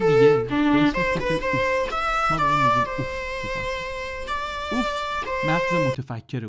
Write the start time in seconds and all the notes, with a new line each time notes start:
0.00 A4
0.50 D4
0.94 C5
1.20 B4
1.41 C5
1.91 E5
2.37 D5
2.85 C5
4.27 D5
5.26 C5